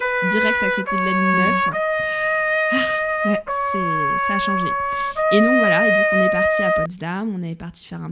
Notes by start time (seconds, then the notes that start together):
0.00 B4
0.86 C#5
1.72 D#5
3.47 C#5
5.15 D#5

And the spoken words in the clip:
direct à côté de la ligne 9. Ah, ouais, c'est, ça a changé. Et donc voilà, et donc on est parti à Potsdam, on est parti faire un